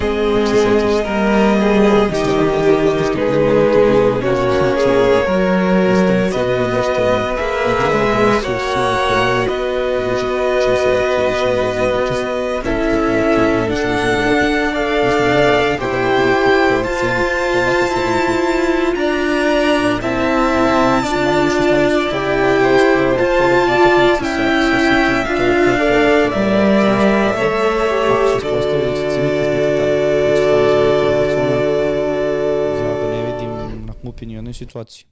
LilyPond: <<
  \new Staff \with { instrumentName = "violin" } { \time 4/4 \tempo 4 = 57 dis''2. b'4 | cis''2 dis''4 e''4 | fis''4 dis''2. | e''4 fis''4 f''4 g''4 |
a''2 ais''4 a''4~ | a''4 g''4 a''4 g''4 | f''4 e''2 d''4~ | d''1 | }
  \new Staff \with { instrumentName = "violin" } { \time 4/4 gis'4 ais'8 gis'8 g'4 gis'4 | fis'8 gis'8 ais'4 b'2 | cis''4 b'2. | a'2 d''4 c''4~ |
c''2 d''4 e''4 | d''4. c''4 d''8 e''4~ | e''8 d''4. cis''4 a'4~ | a'1 | }
  \new Staff \with { instrumentName = "viola" } { \time 4/4 c'4 ais4 dis'2 | cis'4 fis'2 gis'4 | fis'1 | e'4 d'4 a'4 g'4 |
f'2. e'4 | f'4 g'4 f'4 e'4 | f'8 a'8 ais'4 a'8 g'8 fis'4~ | fis'1 | }
  \new Staff \with { instrumentName = "cello" } { \time 4/4 gis4 g4 dis4 gis4 | ais4 fis4 b4 ais8 gis8 | ais4 b2. | cis'4 d'2 e'4 |
f'4 e'4 d'4 c'4 | d'4 e'4 f'4 cis'4 | d'4 g4 a4 d4~ | d1 | }
>>